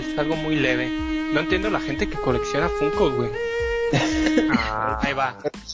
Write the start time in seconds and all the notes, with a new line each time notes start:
0.00 D#4
2.13 G#4
3.33 A#4
3.95 D#4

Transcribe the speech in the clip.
Es algo muy leve. No entiendo la gente que colecciona Funkos, güey. Ah, Ahí va,